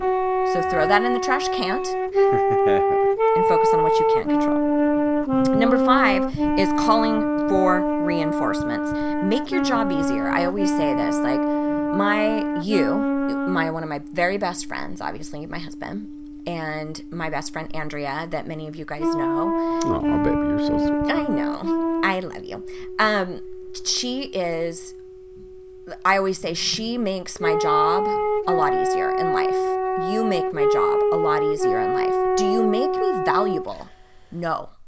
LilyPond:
\new Staff \with { instrumentName = "saxophone" } { \time 4/4 \tempo 4 = 57 fis'2 g'4 a'4 | d'4 c'4 d'2~ | d'4 cis'4 d'2 | cis'4 d'2.~ |
d'2 e'4 d'4~ | d'8 e'8 fis'2.~ | fis'2 gis'4 fis'4~ | fis'4 gis'4 fis'2 | }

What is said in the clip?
So throw that in the trash, can't, and focus on what you can control. Number five is calling for reinforcements. Make your job easier. I always say this like, my, you, my, one of my very best friends, obviously my husband, and my best friend Andrea, that many of you guys know. Oh, baby, you're so sweet. I know. I love you. Um, she is, I always say, she makes my job a lot easier in life. You make my job a lot easier in life. Do you make me valuable? No,